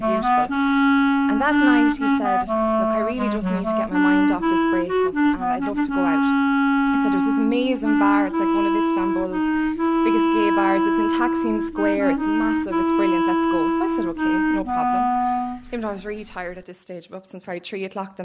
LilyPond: \new Staff \with { instrumentName = "clarinet" } { \time 4/4 \tempo 4 = 123 a8 b8 cis'2 d'4 | cis'8 b8 a4. gis8 fis8 a8 | d'4 e'4 fis'8 d'8 b8 cis'16 d'16 | cis'1 |
d'4 e'2 dis'4 | e'1 | dis'8 cis'8 dis'4 e'2~ | e'4 dis'4 b2 | }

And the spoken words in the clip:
beautiful. And that night, he said, "Look, I really just need to get my mind off this breakup, and I'd love to go out." He said, "There's this amazing bar. It's like one of Istanbul's biggest gay bars. It's in Taksim Square. It's massive. It's brilliant. Let's go." So I said, "Okay, no problem." Even though I was really tired at this stage, up since probably three o'clock the